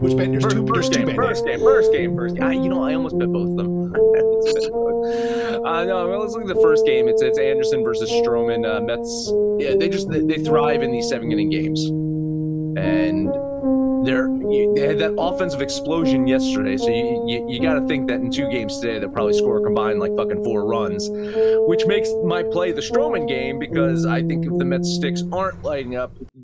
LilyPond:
\new Staff \with { instrumentName = "tuba" } { \time 4/4 \tempo 4 = 76 c4 c'8 ais8 a8 f8 c'4 | f4 a4 ais2~ | ais16 a2 ais4. gis16~ | gis16 g8 dis8 ais4 dis4.~ dis16~ |
dis16 dis'8 cis'8 c'4 gis4 cis'8.~ | cis'16 c'4 ais4 c'4 cis'8.~ | cis'16 gis2~ gis8. a4~ | a4 ais4 e4 f4 | }